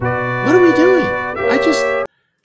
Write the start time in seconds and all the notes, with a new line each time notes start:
0.00 B2 F#4 B4 D5
0.68 B3
1.35 A#3 G4 C#5 E5